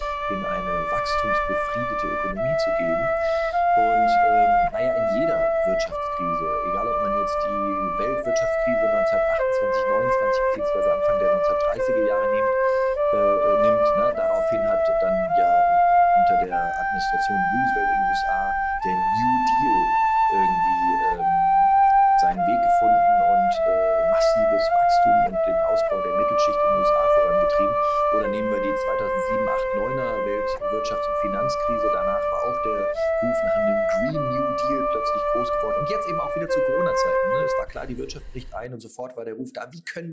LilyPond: \new Staff \with { instrumentName = "flute" } { \time 4/4 \tempo 4 = 51 d''2 e''4 f''4 | e''4 d''2 e''4 | c''4 d''4 c''4 d''4 | e''4 f''4 g''2 |
a''2 g''4 f''4 | e''4 f''8 e''8 d''2 | c''2 d''2 | e''4 d''2 c''4 | }